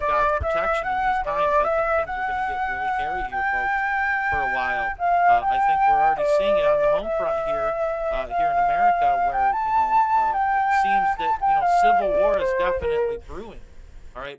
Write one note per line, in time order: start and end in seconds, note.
0.00 0.41 D5
0.42 0.83 E5
0.83 1.24 F#5
1.24 1.63 D5
1.63 2.05 E5
2.05 3.30 F#5
3.30 4.96 G5
4.98 5.40 F5
5.40 6.17 G5
6.17 7.00 D5
7.02 8.26 E5
8.28 9.31 F5
9.32 9.52 G5
9.52 10.32 A5
10.32 11.15 G5
11.17 11.37 A5
11.40 11.61 G5
11.61 12.01 F5
12.01 12.39 D5
12.39 12.80 C5
12.80 13.21 A#4